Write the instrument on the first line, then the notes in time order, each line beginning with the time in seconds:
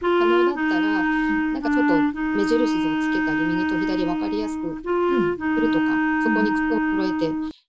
clarinet
0.01 F4
0.53 D#4
1.60 D4
2.12 D#4
4.84 F4
5.37 D#4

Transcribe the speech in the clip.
可能だったらうん、なんかちょっと目印をつけたり、右と左分かりやすくうんするとか、そこに靴を揃えて